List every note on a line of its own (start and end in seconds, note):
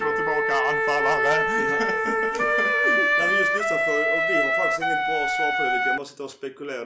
0.00 2.38 A4
2.38 3.58 D5
3.59 4.79 E5
4.80 5.98 F#5